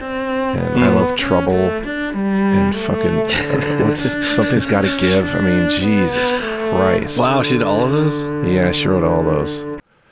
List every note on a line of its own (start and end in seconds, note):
0.00 0.58 C4
0.58 1.19 B3
1.19 1.49 C#4
1.52 1.83 A3
1.83 2.13 D4
2.13 2.73 G3
2.73 3.35 A3
3.37 3.98 D3
3.98 4.58 D4
4.58 5.19 C#4
5.21 5.81 D4
5.81 6.40 B3
6.40 7.02 A3
7.02 9.78 D3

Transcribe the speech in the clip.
and I Mm. love trouble and fucking uh, what's something's got to give. I mean, Jesus Christ. Wow, she did all of those. Yeah, she wrote all those.